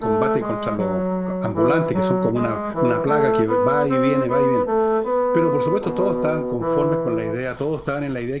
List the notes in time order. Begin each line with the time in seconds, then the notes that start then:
0.00 A3
0.39 G#3
0.77 F#3
1.53 E3
1.93 F#3
2.34 G#3
2.73 E3
3.06 A3
3.47 B3
3.89 C4
4.27 B3
4.65 A3
5.03 B3
5.81 B2
6.59 E3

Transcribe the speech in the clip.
combate contra los ambulantes, que son como una, una plaga que va y viene, va y viene. Pero por supuesto todos estaban conformes con la idea, todos estaban en la idea